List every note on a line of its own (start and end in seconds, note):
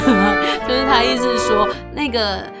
0.00 0.56 D4
0.00 0.86 A4
0.00 0.55 D5
0.00 0.58 F#5
0.56 1.15 A3
0.56 1.16 C#5
0.56 1.16 E5
0.86 1.15 G4
1.16 1.73 B3
1.16 1.73 F#4
1.16 1.73 B4
1.16 1.73 D5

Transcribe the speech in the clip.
啊，就是他意思是说那个